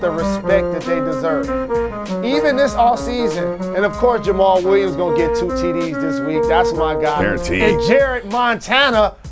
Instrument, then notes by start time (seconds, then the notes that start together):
bassoon
0.00 G#3
0.19 G3
0.42 F3
0.82 C4
1.24 C#4
1.46 C4
1.68 A#3
1.89 G#3
2.07 F#3
2.29 D#3
2.49 G#3
2.92 C#3
3.17 D#3
3.35 F3
3.58 F#3
3.76 G#3
4.62 C#3
5.06 A#3
5.46 C4
5.90 C#4
6.32 A#3
6.74 D#3
7.14 F3
7.58 A#3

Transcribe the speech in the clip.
the respect that they deserve. Even this all season, and of course Jamaal Williams gonna get two TDs this week. That's my guy. Guaranteed. And Jared Montana